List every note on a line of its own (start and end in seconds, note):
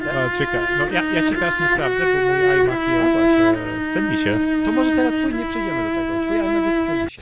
0.00 0.88 F4
0.89 1.34 D#4
1.34 1.78 F4
1.79 2.67 F#4
2.68 3.54 E4
3.54 5.30 D#4
5.31 7.07 E4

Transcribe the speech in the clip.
O, ciekawe. No ja, ja ci teraz nie sprawdzę, bo mój iMac jest e, w serwisie. To może teraz płynnie przejdziemy do tego. Twój iMac jest w serwisie.